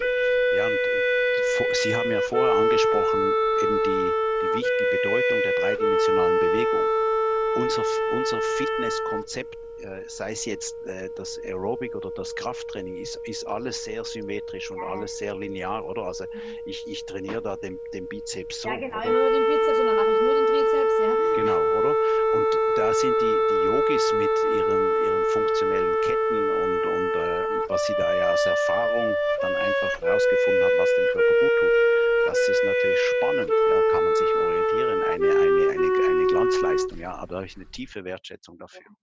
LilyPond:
\new Staff \with { instrumentName = "clarinet" } { \time 4/4 \tempo 4 = 52 b'2 a'2 | b'4 a'2. | ais'1~ | ais'1~ |
ais'8 a'2.~ a'8~ | a'1 | d''4. cis''8 b'4 ais'4 | b'4 a'4. g'8 fis'4 | }